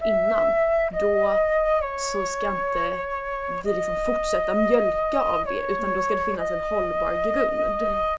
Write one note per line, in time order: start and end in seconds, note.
0.00 0.91 E5
0.92 1.81 D#5
1.81 3.62 C#5
3.64 5.45 D#5
5.45 6.36 C#5
6.37 8.17 D#5